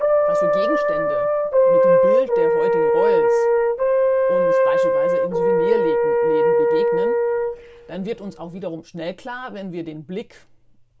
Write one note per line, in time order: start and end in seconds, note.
0.00 1.52 D5
1.52 2.28 C5
2.28 3.78 A#4
3.78 5.30 C5
5.31 7.59 A#4